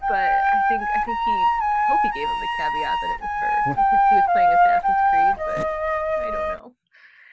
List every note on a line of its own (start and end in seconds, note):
0.00 0.78 G5
0.78 1.05 G#5
1.06 1.60 A#5
1.60 2.11 G#5
2.11 3.19 A#5
3.20 3.74 G#5
3.75 4.27 G5
4.27 4.80 F5
4.82 5.36 G5
5.36 6.57 D#5